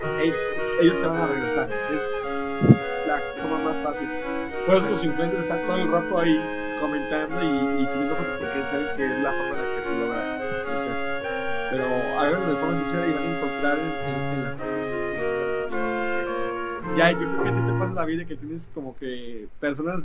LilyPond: <<
  \new Staff \with { instrumentName = "trumpet" } { \time 4/4 \tempo 4 = 107 dis''2 fis''4 gis''8 fis''16 gis''16 | f''2 fis''2~ | fis''2. gis''4~ | gis''4 f''2 fis''4 |
gis''4 fis''2 f''4 | g''4 gis''4 f''2~ | f''2 dis''2 | f''4 cis''4 c''8 ais'4. | }
  \new Staff \with { instrumentName = "clarinet" } { \time 4/4 ais'8 b'8 ais'4 gis'8 ais'8 c''4 | cis''2. b'4 | ais'4 b'2 c''4~ | c''4 gis'4 cis''2 |
c''4 ais'4 dis''8 c''8 cis''4~ | cis''4 dis''4 cis''2~ | cis''2 gis'4 ais'4 | c''4. ais'8 a'4 f'4 | }
  \new Staff \with { instrumentName = "clarinet" } { \time 4/4 fis'8 gis'8 fis'8 f'8 dis'4 gis'4~ | gis'2 cis'4 dis'8 e'8 | fis'8 e'8 dis'2.~ | dis'4 cis'4 gis'4 ais'4 |
dis'8 f'8 fis'8 f'8 dis'8 gis'4. | ais'4 gis'2.~ | gis'2 dis'8 f'8 fis'4 | f'2 dis'8 cis'4. | }
  \new Staff \with { instrumentName = "double bass" } { \time 4/4 dis4 dis'8 cis'8 c'8 ais8 gis4 | cis'4 b4 ais4 b8 cis'8 | dis'8 cis'8 b4 a4 gis4~ | gis4 cis'4. c'8 ais4 |
gis4 dis'8 cis'8 c'4 cis'4 | c'8 ais8 c'4 cis'2~ | cis'4 cis4 c'4 ais4 | a4 ais4 f4 ais,4 | }
>>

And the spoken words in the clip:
ellos te van a regresar. Es la forma más fácil. Por eso los influencers están todo el rato ahí comentando y, y subiendo fotos porque saben que es la forma en la que se logra crecer. Pero háganlo de forma sincera y van a encontrar en, en- en las personas que los siguen grandes amigos porque ya yo creo que a ti te pasa la vida que tienes como que personas